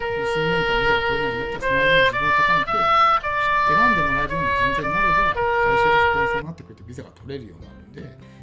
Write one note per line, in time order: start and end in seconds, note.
0.00 1.59 A#4
1.61 2.12 C5
2.12 2.66 D5
2.66 3.20 E5
3.22 4.28 D5
4.28 4.82 C#5
4.82 5.35 D5
5.35 6.42 A#4